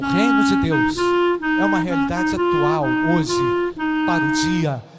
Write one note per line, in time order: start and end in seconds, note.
0.00 0.68 C#4
0.68 0.92 D#4
0.94 1.39 F4
1.39 1.85 D#4
1.86 2.09 C#4
2.12 2.35 D#4
2.35 2.79 F4
2.79 3.25 D#4
3.25 3.72 F4
3.76 4.64 D#4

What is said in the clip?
reino de Deus é uma realidade atual hoje, para o dia